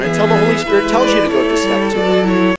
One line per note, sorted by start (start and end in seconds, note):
0.00 0.66 E3
0.00 0.65 B3
0.00 0.64 G#4
0.00 0.98 E5
0.65 1.30 G#3
0.65 1.93 E4
0.65 1.27 B4
0.98 1.28 D5
1.27 1.62 A3
1.27 2.55 A4
1.27 1.92 C#5
1.62 1.94 G3
1.93 2.56 F#3
1.93 2.24 F#4
1.93 2.26 D5
2.24 2.55 E4
2.24 2.56 C#5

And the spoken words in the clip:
Until the Holy Spirit tells you to go to step two.